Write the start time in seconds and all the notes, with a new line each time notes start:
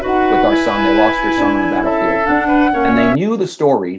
0.00 D#4 F#4 B4 F#5
0.46 E4 G#5
1.37 D4
1.81 C#4 A4 E5
2.24 D4 F#5
2.47 B4
2.71 A#3 C#4 C#5
2.95 E5